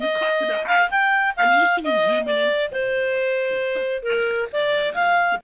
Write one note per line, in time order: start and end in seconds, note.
0.00 0.67 D#5
0.67 0.89 F5
0.90 1.35 G5
1.36 1.81 F5
1.84 2.25 D#5
2.25 2.70 D5
2.71 4.03 C5
4.03 4.48 A#4
4.52 4.94 D5
4.94 5.39 F5